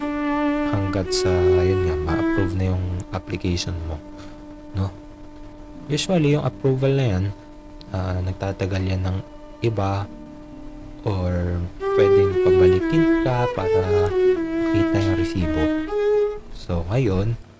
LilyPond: \new Staff \with { instrumentName = "viola" } { \time 4/4 \tempo 4 = 117 d'2 fis'2 | e'4 d'2.~ | d'1~ | d'1~ |
d'1~ | d'2. g'4 | fis'4 e'4 b'8 a'8 gis'8 fis'8 | e'2 dis'4 gis'4 | }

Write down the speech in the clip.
hanggat sa yun nga ma-approve na yung application mo no? Usually yung approval na yan uh, nagtatagal yan ng iba or pwedeng pabalikin ka para makita yung resibo. So ngayon